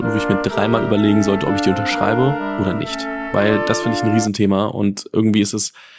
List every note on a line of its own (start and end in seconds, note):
0.00 0.48 A#3
0.00 0.48 D4
0.00 0.48 F4
0.00 0.49 D5
0.48 0.71 A3
0.48 0.95 G4
0.48 0.95 A#4
0.48 1.44 E5
0.73 0.96 G3
0.95 1.44 A3
0.95 1.42 C#4
0.95 1.90 A4
1.43 2.86 D4
1.43 1.69 D4
1.43 2.39 F5
1.69 1.92 C4
1.90 2.16 A#3
1.90 2.85 A#4
2.16 2.37 A3
2.37 2.82 G3
2.37 3.34 E5
2.82 3.30 A3
2.82 3.34 C#4
2.82 4.27 A4
3.35 3.80 D3
3.35 4.27 F4
3.35 3.82 D5
3.80 4.27 D4
3.80 4.27 F5